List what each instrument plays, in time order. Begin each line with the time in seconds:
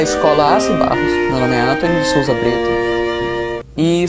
0.00 double bass B3, viola D#4, violin G4, clarinet D5
0.23 viola D4
0.43 double bass C4, viola C4, clarinet D#5
0.90 double bass D4, viola F4, violin A#4, clarinet A#5
1.35 double bass D#4, viola D#4, clarinet G5
1.79 double bass C4, violin C5, clarinet A5
2.25 double bass A#3, viola F4, violin D5, clarinet A#5